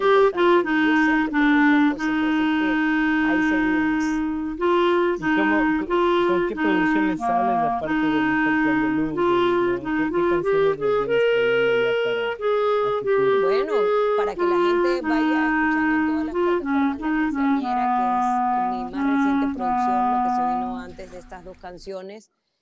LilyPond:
\new Staff \with { instrumentName = "clarinet" } { \time 4/4 \tempo 4 = 92 g'8 f'8 dis'4 d'4 dis'4~ | dis'2. f'4 | dis'4 f'4 dis'4 ais4 | dis'2 f'4 dis'8 f'8 |
g'8 gis'8 ais'2 gis'4 | g'4 gis'4 f'4 dis'4~ | dis'4 f'8 cis'8 dis'8 cis'8 b4~ | b4 cis'4 b2 | }